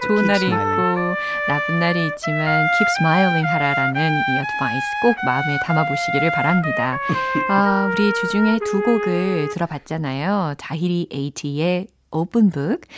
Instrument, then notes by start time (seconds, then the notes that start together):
trumpet
0.00 B4
0.51 A4
0.95 D5
2.22 E5
2.45 F5
2.94 G5
3.42 F5
3.94 G5
4.42 G#5
5.17 F#5
5.68 F5
6.62 D#5
6.90 C#5
7.14 C5
7.64 A#4
8.60 G#4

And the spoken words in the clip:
좋은 날이 smiling. 있고 나쁜 날이 있지만 keep smiling 하라라는 이 advice 꼭 마음에 담아 보시기를 바랍니다. 아, 우리 주중에 두 곡을 들어봤잖아요. 자히리 에이티의 Open Book